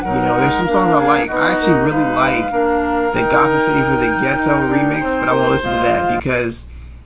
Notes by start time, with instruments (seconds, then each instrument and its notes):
0.00 bassoon F#3, clarinet D#4, oboe A#4, flute F#5
0.36 bassoon G#3
0.64 bassoon A#3, clarinet D4, flute F5
0.97 oboe G#4
1.26 bassoon B3, clarinet D#4, oboe F#4, flute D#5
1.59 bassoon A#3
1.90 bassoon G#3, oboe B4, flute F5
2.49 bassoon A#3, clarinet D4, oboe A#4
3.13 bassoon D#3, clarinet D#4, flute G5
4.37 bassoon D#4
4.67 bassoon D4
4.99 bassoon C4, oboe C5
5.28 bassoon A#3
5.62 bassoon G#3, clarinet F4, flute F5